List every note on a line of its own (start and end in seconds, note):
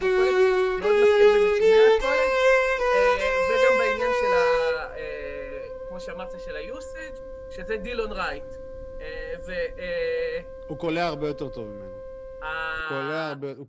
0.01 0.81 F#4
0.81 1.60 G#4
1.60 2.00 A4
2.00 2.79 C5
2.79 3.19 B4
3.19 3.98 C5
3.98 4.78 B4
4.78 12.78 C5